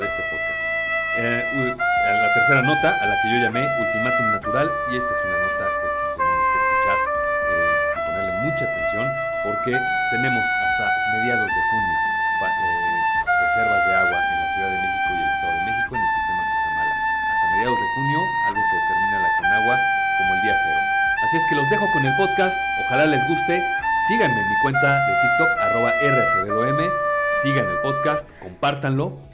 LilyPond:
\new Staff \with { instrumentName = "trumpet" } { \time 4/4 \tempo 4 = 68 e''2 f''4 g''4 | e''4 d''2 c''4 | d''4 e''2 fis''4~ | fis''4 a''2 f''4 |
g''2 a''2 | ais''4 a''4 g''2 | a''4 g''2 a''4 | f''4 e''4 d''2 | }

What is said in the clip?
de este podcast. Eh, la tercera nota a la que yo llamé Ultimátum Natural y esta es una nota que sí tenemos que escuchar eh, y ponerle mucha atención porque tenemos hasta mediados de junio eh, reservas de agua en la Ciudad de México y el Estado de México en el sistema Cutzamala. Hasta mediados de junio, algo que determina la Conagua como el día cero. Así es que los dejo con el podcast, ojalá les guste. Síganme en mi cuenta de TikTok, arroba RACBDOM. Sigan el podcast, compártanlo